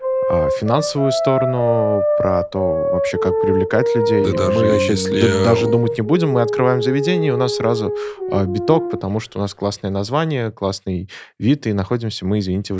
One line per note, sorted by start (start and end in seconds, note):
0.00 0.61 C5
0.65 0.95 D5
0.97 1.56 E5
1.56 2.48 D5
2.52 3.12 C#5
3.12 3.69 A4
3.69 4.30 A#4
4.30 4.91 C5
4.93 6.00 A#4
6.02 8.17 G#4
8.17 8.43 F#4
8.43 9.04 F4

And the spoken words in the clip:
финансовую сторону, про то вообще, как привлекать людей. Да даже мы вообще если... д- даже думать не будем. Мы открываем заведение, и у нас сразу а, биток, потому что у нас классное название, классный вид, и находимся мы, извините, в